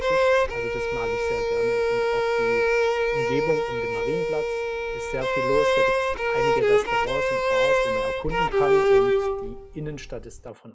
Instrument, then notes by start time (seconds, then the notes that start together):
violin
0.00 C5
0.49 A#4
5.21 C5
6.17 A#4
6.61 G#4
6.85 A#4
7.06 C5
8.29 A#4
8.51 G4